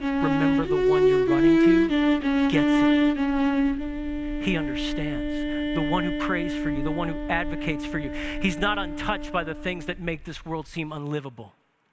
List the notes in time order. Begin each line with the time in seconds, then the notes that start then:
0.00 C#4
0.64 F#4
1.26 E4
1.89 D4
2.22 C#4
2.53 D4
3.16 C#4
3.78 D4